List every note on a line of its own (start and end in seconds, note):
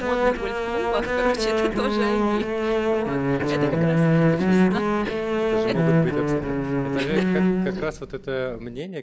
0.00 0.34 B3
0.36 1.03 A#3
1.05 1.36 B3
1.36 1.70 A3
1.74 2.41 G#3
2.41 3.06 A3
3.06 3.40 C#3
3.43 3.72 D3
3.72 4.39 E3
4.39 4.71 F#3
4.71 5.05 G#3
5.08 5.74 A3
5.74 6.08 E3
6.10 6.42 D3
6.42 7.08 C#3
7.08 7.76 F#3